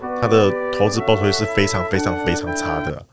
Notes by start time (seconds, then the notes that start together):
0.00 B3 F#4 B4 D5
0.47 G4
0.94 C#4 F#4 A4 E5
1.43 E4
1.92 D4 F#5
2.42 E4 G5